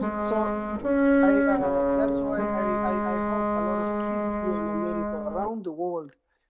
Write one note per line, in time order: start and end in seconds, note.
0.00 0.78 G#3
0.83 1.59 C#4
1.59 2.36 C#3
2.36 5.48 G#3